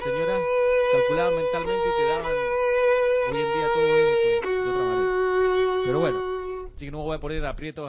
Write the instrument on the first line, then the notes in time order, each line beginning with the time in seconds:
violin
0.00 B4
1.64 A#4
2.23 B4
3.31 A#4
4.43 F#4